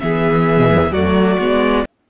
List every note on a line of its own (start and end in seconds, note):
0.00 0.90 E3
0.00 0.93 B3
0.00 0.92 G#4
0.00 0.92 E5
0.90 1.36 F#3
0.90 1.39 A3
0.90 1.84 F#4
0.90 1.85 D5
1.38 1.85 G#3
1.38 1.86 B3